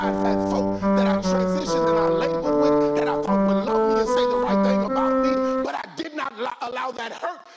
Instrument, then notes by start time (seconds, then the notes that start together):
bassoon
0.00 G2
0.80 G3
1.22 F#3
1.65 E3
2.42 D3
3.27 G3
3.65 A3
4.05 B3
4.47 G3
4.86 C4